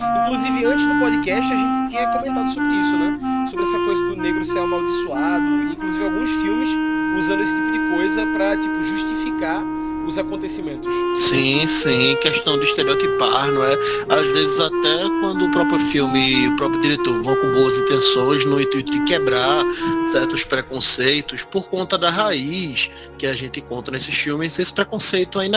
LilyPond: \new Staff \with { instrumentName = "clarinet" } { \time 4/4 \tempo 4 = 94 ais8 c'8 d'4 c'4 ais8 c'8 | d'4 c'8 f'4 dis'8 f'4 | d'4 dis'2.~ | dis'1~ |
dis'4 f'4 dis'8 ais'4 gis'8 | g'4 gis'4 g'4 f'8 e'8 | d'4 c'8 d'8 e'8 f'8 g'4~ | g'4. d'8 g'8 f'8 e'4 | }